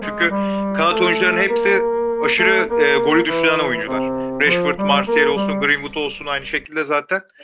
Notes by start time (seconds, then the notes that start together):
0.00 G#3
0.29 G3
0.88 A3
1.47 A#3
2.37 A3
2.68 A#3
3.25 E3
3.85 C3
4.45 F3
4.77 G3
5.06 A#3
5.34 G3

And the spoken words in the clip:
Çünkü kanat oyuncuların hepsi aşırı e, golü düşünen oyuncular. Rashford, Martial olsun, Greenwood olsun aynı şekilde zaten.